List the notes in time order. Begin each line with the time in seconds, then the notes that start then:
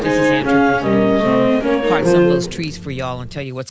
0.00 G#3 D#4 C5 G#5
0.41 C#4 G#4 F5
0.82 G3 A#4 D#5
1.19 A3 C4 C5
1.61 A#3 C#4 A#4 C#5
1.83 D#4
2.02 F3 F4 C5
2.22 A4